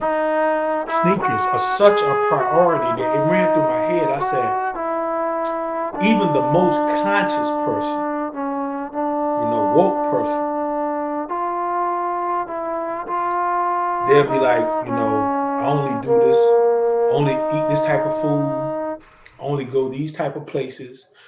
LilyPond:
\new Staff \with { instrumentName = "trombone" } { \time 4/4 \tempo 4 = 101 dis'4. e'8 fis'4 gis'4 | fis'8 e'8 dis'2 fis'4 | e'2 d'2~ | d'2 cis'4 d'4~ |
d'2. f'4~ | f'4 e'4 f'2 | dis'4 cis'2 ais4~ | ais4 dis'2. | }